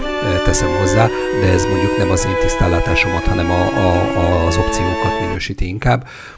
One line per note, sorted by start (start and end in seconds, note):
0.00 1.09 D4
0.00 2.18 F#4
0.00 0.54 D5
0.00 1.06 A5
0.56 1.09 C5
1.06 2.16 D#4
1.06 3.21 B4
1.06 2.13 A#5
2.16 3.23 E4
2.16 5.36 E4
2.16 4.30 G#5
3.21 4.31 C#4
3.21 5.35 C#5
4.31 5.36 A3
4.31 5.36 A5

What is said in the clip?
e, teszem hozzá, de ez mondjuk nem az én tisztállátásomat, hanem a, a, az opciókat minősíti inkább.